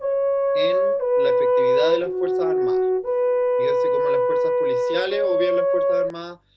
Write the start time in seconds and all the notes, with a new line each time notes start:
0.00 C#5
0.99 B4
2.02 F#4
3.03 B4
5.08 C#5